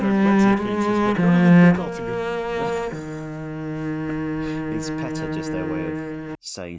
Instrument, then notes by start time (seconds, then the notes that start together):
cello
0.00 G3
0.57 G#3
1.17 F3
1.75 A#3
2.91 D#3